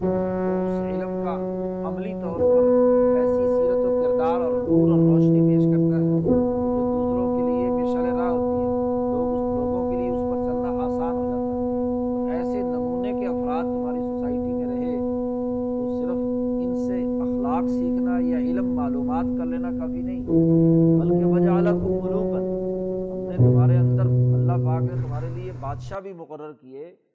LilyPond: \new Staff \with { instrumentName = "tuba" } { \time 4/4 \tempo 4 = 77 fis2. b4~ | b2 e2 | b1~ | b1~ |
b1~ | b1~ | b2 e4 f4 | fis2 b,2 | }